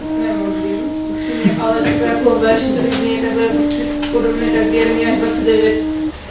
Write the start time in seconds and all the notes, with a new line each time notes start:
0.00 D#4
1.75 D4
2.60 C4
3.49 D4
4.35 D#4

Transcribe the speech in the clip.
nemodlím, ale to jako který mě je takhle podobný, tak Jeremiáš 29,